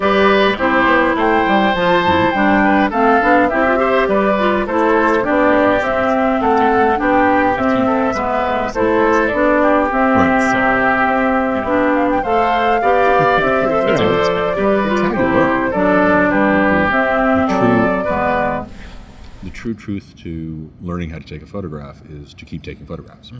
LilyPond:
<<
  \new Staff \with { instrumentName = "flute" } { \time 4/4 \tempo 4 = 103 d''4 c''4 g''4 a''4 | g''4 f''4 e''4 d''4 | c''4 d''4 e''4 fis''4 | g''4 e''2 c''4 |
d''4 e''2.~ | e''8 f''16 g''16 f''2 e''4 | d''2 c''4 d''4 | b'4 e''4 d''2 | }
  \new Staff \with { instrumentName = "oboe" } { \time 4/4 b'4 g'4 c''2~ | c''8 b'8 a'4 g'8 c''8 b'4 | a'4 g'2 a'4 | g'4. a'8 b'4 a'4~ |
a'8 g'2.~ g'8~ | g'4 c''4 d''4. c''8~ | c''4 b'4 g'4 a'4 | g'2 a'4 b'4 | }
  \new Staff \with { instrumentName = "clarinet" } { \time 4/4 g'4 e'2 f'8 e'8 | d'4 c'8 d'8 e'16 f'16 g'4 f'8 | e'4 d'4 c'2 | d'4 c'4 b4 e'4 |
d'4 c'2. | d'4 a'4 g'4. a'16 ais'16 | a'4 g'8 f'8 e'4 d'4~ | d'4 c'2 b4 | }
  \new Staff \with { instrumentName = "bassoon" } { \time 4/4 g4 c'8 b8 a8 g8 f4 | g4 a8 b8 c'4 g4 | a4 b4 c'4 a4 | b4 c'4 gis4 a4 |
b4 c'4 c4 c'4 | b4 a4 b4 c'4 | f4 g4 c4 fis4 | g4 c'4 fis4 gis4 | }
>>